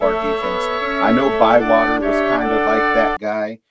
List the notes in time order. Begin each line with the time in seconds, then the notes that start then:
0.00 A3 A4 C#5 E5
0.40 B3
0.80 C#4
1.23 A3
1.58 D4 D5 F#5
1.99 G4 C#5 E5
2.38 A4 D5 F#5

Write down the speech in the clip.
our defense. I know Bywater was kind of like that guy.